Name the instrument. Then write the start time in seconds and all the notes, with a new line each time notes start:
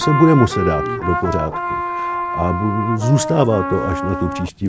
trombone
0.00 F4
0.50 G4
1.01 F4
1.24 E4
1.53 F4
3.00 D#4
3.48 C#4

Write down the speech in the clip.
se bude muset dát do pořádku. A zůstává to až na tu příští